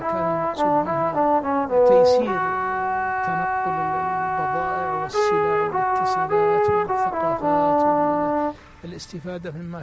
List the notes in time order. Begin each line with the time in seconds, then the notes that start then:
0.00 E4
0.56 D4
0.85 E4
1.14 D4
1.42 C#4
1.68 B3
2.26 F#4
5.13 G#4
5.72 F#4
6.29 G#4
6.88 F#4
7.12 E4
7.40 D4